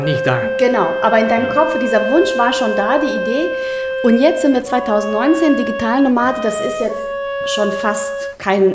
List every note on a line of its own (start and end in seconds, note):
0.00 4.63 C5
4.65 6.13 C#5
6.15 6.87 D#5
6.87 8.35 C#5